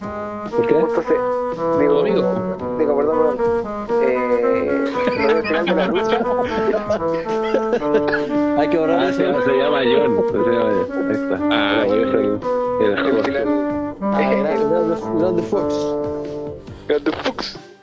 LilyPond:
\new Staff \with { instrumentName = "bassoon" } { \time 4/4 \tempo 4 = 116 gis4 ais4 b4 e4 | fis4 b,4 b8 ais8 gis8 ais8 | b8 c'8 cis'8 b8 a8 gis8 fis8 a8 | b8 a8 gis8 e8 a4 d4 |
d'4 cis'4 b4 ais4 | b4 cis'4 d'4 c'4 | b4 cis'4 d'4 g4 | a4 a,4 d2 | }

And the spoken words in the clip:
¿Por qué? Justo se. Digo, amigo. digo, perdón, perdón. Eh, no vi el final de la lucha. Hay que borrar Ah, eso. se, se llama John. Se llama John. Ahí está. Ah, el, el El final. Ah, el- grande, grande, grande Fox. Grande Fox.